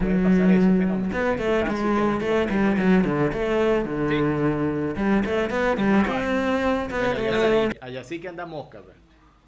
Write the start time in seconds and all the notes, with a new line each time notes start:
0.00 F#3
1.12 B3
1.38 A3
1.67 G#3
2.20 A3
2.49 G3
2.76 F#3
3.04 D3
3.33 A3
3.85 D3
4.96 G3
5.25 A3
5.50 B3
5.77 G3
6.07 C4
6.90 B3
7.16 A3